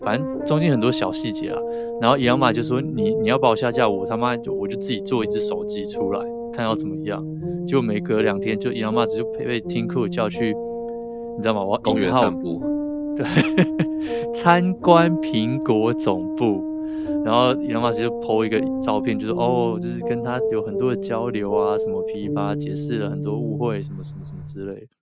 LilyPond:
\new Staff \with { instrumentName = "tuba" } { \time 4/4 \tempo 4 = 81 c'8 d'8 dis'4 ais4 dis4 | a4 ais4 g4 gis4 | ais4 dis4 f4 g4 | a4 f4 ais2 |
c'4 d'4 dis'4 ais4 | dis'2. d'4 | ais4 c'4 f4 ais8 a8 | g4 a4 d2 | }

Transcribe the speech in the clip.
反正中间很多小细节啦。然后伊朗马斯就说你你要把我下架，我他妈就我就自己做一只手机出来，看要怎么样。结果没隔两天，就伊朗马斯就被 Tim Cook 叫去，你知道吗？我公园散步，对，参观苹果总部。然后伊隆马斯就 po 一个照片，就是哦，就是跟他有很多的交流啊，什么噼啪解释了很多误会，什么什么什么之类。